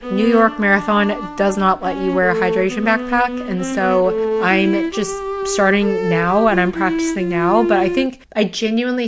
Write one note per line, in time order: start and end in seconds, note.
0.02 0.46 B3
0.46 1.80 D4
1.82 2.21 C#4
2.21 2.66 A3
2.68 3.57 B3
3.57 3.79 C4
3.79 4.01 B3
4.04 4.49 A3
4.49 4.91 E4
4.91 5.81 G4
5.81 6.26 A4
6.28 6.49 G4
6.49 6.71 F4
6.74 7.17 E4
7.17 8.06 F4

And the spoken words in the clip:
New York Marathon does not let you wear a hydration backpack. And so I'm just starting now and I'm practicing now, but I think I genuinely